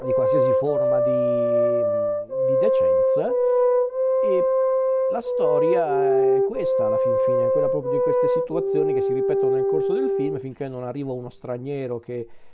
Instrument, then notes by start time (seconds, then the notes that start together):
horn
0.00 C5
0.66 D5
2.29 C5
3.25 B4
3.88 C5
5.23 B4
5.85 G4
6.53 C5
7.82 B4
8.50 G4